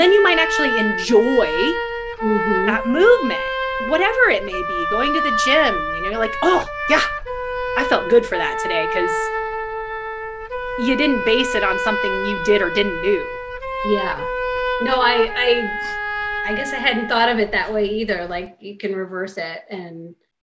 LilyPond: \new Staff \with { instrumentName = "oboe" } { \time 4/4 \tempo 4 = 110 a'2 ais'2 | a'4 c''2.~ | c''16 d''2. cis''8.~ | cis''16 d''4 b'2 a'8.~ |
a'2.~ a'16 b'8.~ | b'1~ | b'4 c''4 b'4. a'8 | gis'1 | }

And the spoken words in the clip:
then you might actually enjoy Mhm. that movement whatever it may be, going to the gym, you know, like, oh, yeah, I felt good for that today because you didn't base it on something you did or didn't do. Yeah. No, I I I guess I hadn't thought of it that way either. Like you can reverse it and